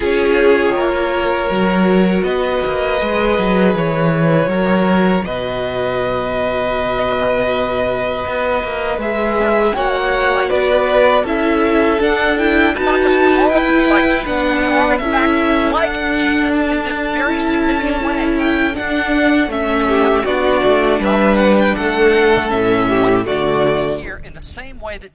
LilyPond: <<
  \new Staff \with { instrumentName = "violin" } { \time 4/4 \tempo 4 = 80 cis''2. dis''4~ | dis''4 cis''2 dis''4~ | dis''1 | e''4 fis''4 d''4 e''4 |
fis''8 g''8 a''4 g''4 fis''4 | e''4 fis''4 a''2~ | a''8 g''8 fis''4 e''4 d''4 | e''8 fis''16 g''16 fis''4 e''4 d''4 | }
  \new Staff \with { instrumentName = "violin" } { \time 4/4 gis'4 ais'2 b'4~ | b'2 ais'4 b'4~ | b'1~ | b'4 cis''4 b'4 a'4~ |
a'4 b'2. | a'1~ | a'2~ a'8 g'8 fis'4 | b'4 a'4. g'8 fis'4 | }
  \new Staff \with { instrumentName = "viola" } { \time 4/4 f'2 fis'2 | gis'2 fis'2~ | fis'1 | gis'4 fis'2 e'4 |
d'8 e'8 fis'4 e'4 d'4 | e'4 d'2 e'8. d'16 | e'4 d'4 cis'4 d'4~ | d'2 cis'4 a4 | }
  \new Staff \with { instrumentName = "cello" } { \time 4/4 cis'4 ais4 fis4 b8 ais8 | gis8 fis8 e4 fis4 b,4~ | b,2. b8 ais8 | gis4 ais4 b4 cis'4 |
d'4 dis'4 e'4 b4 | cis'4 d'2 cis'4~ | cis'4 d'4 a4 b8 a8 | g4 a4 a,4 d4 | }
>>